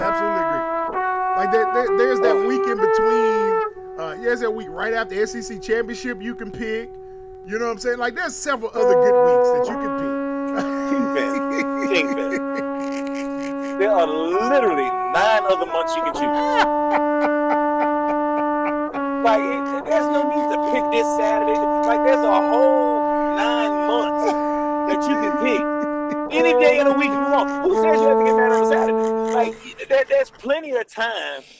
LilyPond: \new Staff \with { instrumentName = "trombone" } { \time 4/4 \tempo 4 = 65 e'4 fis'4 g'4 a'4 | fis'1~ | fis'4. b4 cis'4.~ | cis'2.~ cis'8 fis'8~ |
fis'4 e'8 d'2~ d'8~ | d'8 cis'4 d'2~ d'8~ | d'1~ | d'8 b8 cis'4 a2 | }